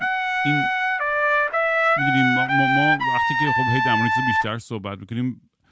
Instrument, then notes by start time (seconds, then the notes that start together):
trumpet
0.00 F#5
0.99 D5
1.52 E5
1.97 F#5
2.48 G5
2.99 A#5
3.46 A5